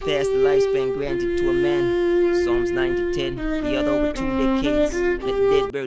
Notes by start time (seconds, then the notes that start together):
0.01 G4
1.07 F4
3.37 D#4
3.62 D4
4.15 C4
4.63 D4
4.92 F4
5.21 G4